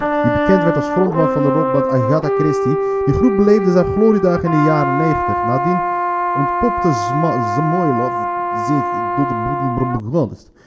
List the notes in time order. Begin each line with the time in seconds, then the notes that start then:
0.00 D4
1.13 C4
2.22 G4
4.44 F4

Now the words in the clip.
Die bekend werd als frontman van de rockband Agatha Christie. Die groep beleefde zijn gloriedagen in de jaren 90. Nadien ontpopte Samoilov zich tot de boedenbrobagandist.